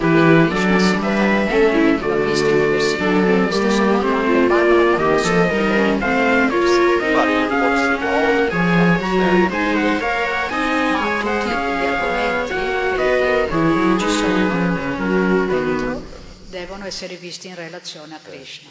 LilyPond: <<
  \new Staff \with { instrumentName = "trumpet" } { \time 4/4 \tempo 4 = 120 b'4 d''4 e''2 | d''1 | c''4 d''4 dis''2 | f''4 cis''4 dis''4 f''4 |
fis''4 gis''4 ais''4 gis''8 fis''8 | f''8 fis''8 gis''4. fis''8 f''4~ | f''4 fis''4 dis''4 cis''4 | b'2 ais'4 b'4 | }
  \new Staff \with { instrumentName = "viola" } { \time 4/4 g'4 a'4 b'4 a'8 e'8 | fis'2 a'4 g'4~ | g'8 f'4. g'8 a'8 ais'4 | c''4 ais'4. gis'4. |
ais'4 cis''2 c''4 | cis''4 dis''4 cis''8 c''8 cis''4~ | cis''2 b'8 ais'8 gis'4~ | gis'2 fis'2 | }
  \new Staff \with { instrumentName = "viola" } { \time 4/4 e'4 d'2 cis'4 | a2 d'8 c'8 ais4 | c'4 ais2 dis'8 cis'8 | c'4 f'4 dis'4 cis'4~ |
cis'4 gis'4 fis'8 f'8 dis'4 | ais'4 dis'4 gis'2~ | gis'4 fis'2 e'4 | dis'4 cis'2 b4 | }
  \new Staff \with { instrumentName = "cello" } { \time 4/4 e4 fis4 g4 a4 | d2 fis4 g4 | a4 ais4 dis8 f8 g4 | a4 ais4 c'4 cis'4 |
ais4 f4 fis4 gis4 | ais4 c'4 gis4 cis'4 | b4 ais4 b4 e8 fis8 | gis8 fis8 f8 cis8 fis4 dis4 | }
>>